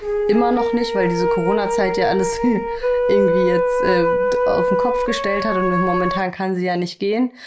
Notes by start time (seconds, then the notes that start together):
0.00 G#4
0.55 A#4
2.80 B4
5.07 C#5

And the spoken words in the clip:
immer noch nicht, weil diese Corona-Zeit ja alles irgendwie jetzt äh, auf den Kopf gestellt hat und momentan kann sie ja nicht gehen.